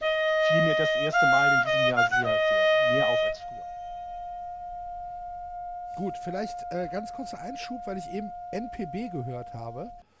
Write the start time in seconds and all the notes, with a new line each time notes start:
0.01 D#5
1.11 F5
1.65 D#5
1.95 F5
2.10 F#5
2.23 D#5
3.34 F5